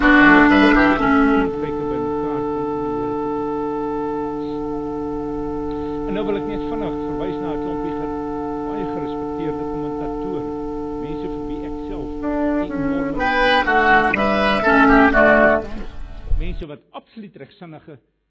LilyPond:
<<
  \new Staff \with { instrumentName = "flute" } { \time 4/4 \tempo 4 = 123 d''4 e''2 fis''4~ | fis''1~ | fis''1~ | fis''1~ |
fis''1~ | fis''1~ | fis''2. g''4 | fis''4 e''2 d''4 | }
  \new Staff \with { instrumentName = "oboe" } { \time 4/4 fis'4 b'8 g'8 a'2~ | a'1~ | a'1~ | a'1~ |
a'1~ | a'1~ | a'2. b'4 | fis'4 b'4 a'8 g'8 fis'4 | }
  \new Staff \with { instrumentName = "clarinet" } { \time 4/4 d'2 cis'4 d'4~ | d'1~ | d'1~ | d'1~ |
d'1~ | d'1~ | d'1~ | d'2 cis'4 a4 | }
  \new Staff \with { instrumentName = "bassoon" } { \time 4/4 b8 a8 g8 e8 a4 d4~ | d1~ | d1~ | d1~ |
d1~ | d1~ | d4 d'4 cis'4 b4 | a4 g4 a4 d4 | }
>>